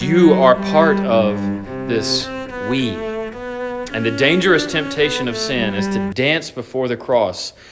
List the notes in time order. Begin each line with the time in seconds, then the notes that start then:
0.00 F#3
0.54 G3
1.10 G2
1.66 C3
2.22 C4
2.49 B3
2.80 A3
3.32 B3
3.89 C#4
4.44 D4
4.70 C#4
4.99 B3
5.28 A3
5.57 G3